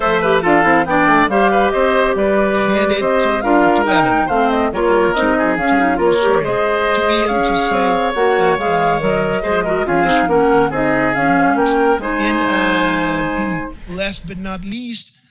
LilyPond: <<
  \new Staff \with { instrumentName = "flute" } { \time 4/4 \tempo 4 = 140 e''4 f''4 g''4 f''4 | dis''4 d''2 dis''4 | f''4 g''4 f''8 dis''8 cis''4 | dis''4 f''4 cis''4 dis''4~ |
dis''4 f''2 fis''4 | f''4 dis''2 f''4 | fis''4 dis''4 f''4 g''4 | gis''1 | }
  \new Staff \with { instrumentName = "oboe" } { \time 4/4 c''8 b'8 a'4 d''4 c''8 b'8 | c''4 b'2 c''4 | ais'2 c''4 ais'4~ | ais'8 gis'4. ais'4 c''4~ |
c''4 cis''2.~ | cis''2 c''8 ais'8 gis'4 | ais'4 gis'2 ais'4 | c''1 | }
  \new Staff \with { instrumentName = "clarinet" } { \time 4/4 a'8 g'8 f'8 e'8 d'4 g'4~ | g'1 | f'4 dis'4 c'4 f'4 | dis'4 cis'8 dis'8 f'8 g'8 gis'4~ |
gis'2. fis'4 | gis'4 ais'4 gis'8 fis'8 f'8 dis'8 | cis'4 dis'4 cis'2 | dis'1 | }
  \new Staff \with { instrumentName = "bassoon" } { \time 4/4 a4 d'8 c'8 b8 a8 g4 | c'4 g2 c'4 | d'4 dis'4 a4 ais4 | c'4 cis'4 ais4 gis4~ |
gis4 cis'4 c'4 ais4 | gis4 fis4 gis4 cis'8 c'8 | ais4 c'4 cis'4 ais4 | gis1 | }
>>